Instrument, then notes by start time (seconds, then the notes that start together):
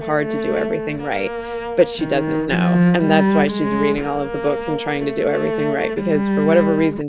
cello
0.00 A3
0.98 A#3
1.98 D#3
2.51 F3
2.99 G3
3.47 G#3
4.01 A#3
5.00 A3
5.97 G3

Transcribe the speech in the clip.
hard to do everything right but she doesn't know. And that's why she's reading all of the books and trying to do everything right because for whatever reason